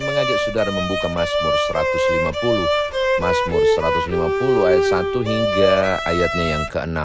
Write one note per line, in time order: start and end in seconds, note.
0.00 0.56 D5
0.57 1.15 D#5
1.17 1.73 D5
1.73 2.31 C5
2.33 2.91 D5
2.92 3.20 C5
3.20 3.49 B4
3.51 3.79 A4
3.79 4.08 B4
4.09 5.25 G4
5.25 5.83 D5
5.83 6.70 E5